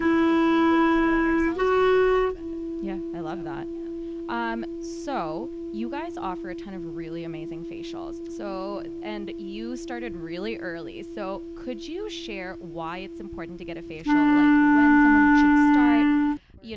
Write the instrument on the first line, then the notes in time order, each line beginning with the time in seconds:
clarinet
0.00 E4
1.55 F#4
2.32 E4
14.05 D4